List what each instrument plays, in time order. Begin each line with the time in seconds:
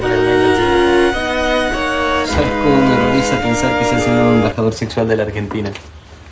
0.00 cello D#4, viola F#4, violin A#4 F#5
0.56 cello C#4, viola F4
1.13 cello B3, viola D#4, violin D#5
1.72 cello A#3, violin C#5
2.26 cello G#3, violin B4 F5
3.40 cello A#3, viola D4, violin A#4
3.97 violin G#4